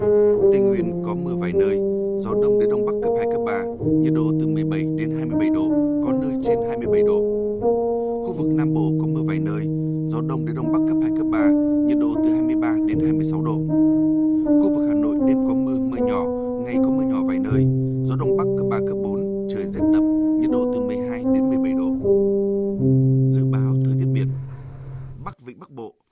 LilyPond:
\new Staff \with { instrumentName = "tuba" } { \time 4/4 \tempo 4 = 79 gis8 g8 f4 g4 gis4 | ais4 dis2 dis'8 d'8 | c'8 ais8 gis4 ais4 dis4~ | dis2 dis'4 d'4 |
dis'4 dis4 dis'4 d'4 | c'4 b4 c'4 c4 | g2 dis'4 b4 | c'4 g4 c2 | }